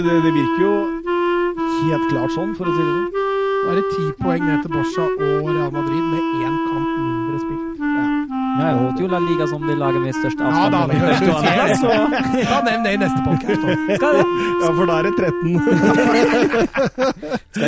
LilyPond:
\new Staff \with { instrumentName = "clarinet" } { \time 4/4 \tempo 4 = 116 e'2 f'4 e'4~ | e'4 f'4 g'2 | c'8 d'8 e'8 fis'8 g'8 f'8 e'4~ | e'2. d'4 |
c'4. f'4 e'8 f'8 dis'8 | d'4 c'4 ais8 c'8 d'8 c'8 | ais4 c'4 dis'4 f'4~ | f'2 d'2 | }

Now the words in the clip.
det, det virker jo helt klart sånn, for å si det sånn. Nå er det ti poeng ned til Barca og Real Madrid med én kamp mindre spilt. Ja, jeg håper jo La Liga som det laget med størst Ja, da, det høres ut og det. Ta Nevn det i neste podkast. Skal det? Ja, for da er det 13. Skal